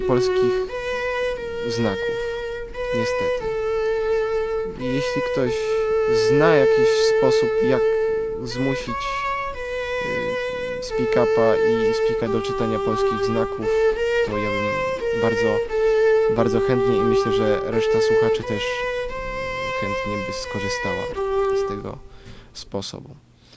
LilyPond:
\new Staff \with { instrumentName = "viola" } { \time 4/4 \tempo 4 = 88 fis'4 b'4 ais'2 | b'4 a'2 b'4 | a'1~ | a'8 b'8 cis''4 b'2 |
a'2 g'2 | a'8 ais'8 c''4 ais'4 a'4 | g'2 a'4 b'4 | c''2 b'4 g'4 | }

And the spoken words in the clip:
polskich znaków, niestety. Jeśli ktoś zna jakiś sposób, jak zmusić y, speak-upa i speaka do czytania polskich znaków, to ja bym bardzo, bardzo chętnie i myślę, że reszta słuchaczy też mm, chętnie by skorzystała z tego sposobu.